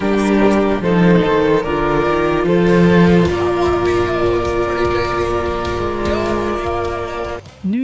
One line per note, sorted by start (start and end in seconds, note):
0.00 0.80 G3
0.00 0.83 D4
0.00 0.82 G4
0.00 0.80 A#4
0.80 1.21 F3
0.80 1.65 D#4
0.80 1.63 A4
0.80 1.63 C5
1.24 1.66 D#3
1.63 2.07 D3
1.63 7.40 F4
1.63 2.45 A#4
1.63 2.45 D5
2.08 2.44 D#3
2.44 3.26 F3
2.44 3.29 A4
2.44 3.29 C5
3.30 5.77 A#2
3.30 7.40 A#4
3.30 7.40 D5
5.77 6.58 G#3
6.58 7.40 A#3